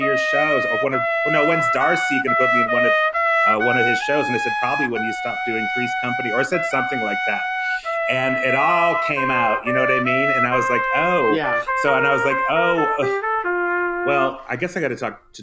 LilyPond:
\new Staff \with { instrumentName = "trumpet" } { \time 4/4 \tempo 4 = 134 dis''2 e''2 | fis''4 e''4 dis''4 e''4 | fis''4 gis''2 fis''4~ | fis''2~ fis''8 e''8 fis''4~ |
fis''4. e''2~ e''8~ | e''8 c''4 d''4 e''4 c''8~ | c''4. d''8 c''8 ais'4 c''8 | ais'8 a'8 g'8 a'8 f'2 | }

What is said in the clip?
your shows, or one of, well, no, when's Darcy going to put me in one of uh, one of his shows? And I said, probably when you stop doing Three's Company, or I said something like that. And it all came out, you know what I mean? And I was like, oh, yeah. So, and I was like, oh, uh, well, I guess I got to talk to